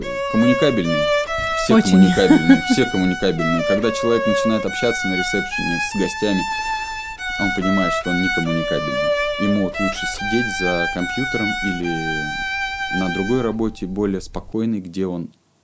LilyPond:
\new Staff \with { instrumentName = "violin" } { \time 4/4 \tempo 4 = 142 cis''2 d''4 e''4 | fis''1 | e''8 d''8 cis''2 fis''4~ | fis''4 gis''4 a''2~ |
a''4 fis''4 e''4 fis''4 | d''2. e''8 fis''8 | g''2 fis''2 | g''1 | }